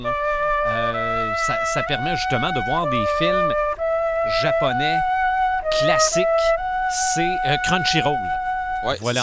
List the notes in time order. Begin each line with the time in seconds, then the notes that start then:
0.03 D5
0.92 E5
1.86 F#5
2.82 D5
3.78 E5
4.67 F#5
5.62 D#5
6.11 E5
6.56 F#5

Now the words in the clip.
là. Ça, ça permet justement de voir des films japonais classiques. C'est euh, Crunchyroll. Ouais, Voilà.